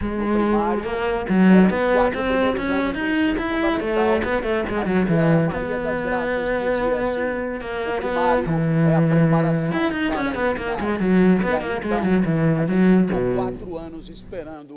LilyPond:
\new Staff \with { instrumentName = "cello" } { \time 4/4 \tempo 4 = 142 gis2 ais4 fis4 | b4 c'4 cis'4 dis'4 | e'4 a4 b8 a8 gis8 fis8 | e4 b2.~ |
b2 ais4 b4 | e2. e'8 dis'8 | cis'8 b8 ais8 gis8 fis4 b8 ais8 | gis8 fis8 e4 fis4 b,4 | }